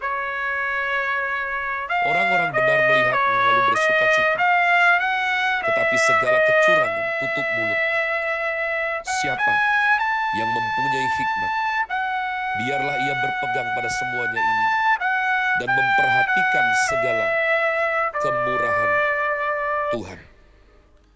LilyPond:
\new Staff \with { instrumentName = "trumpet" } { \time 4/4 \tempo 4 = 96 cis''2. f''4 | dis''4 cis''4 dis''4 f''4 | fis''4 e''4 dis''4 e''4~ | e''2~ e''8 fis''8 gis''4 |
a''2. fis''4~ | fis''2. a''4 | fis''4 g''4 fis''4 e''4~ | e''4 d''2. | }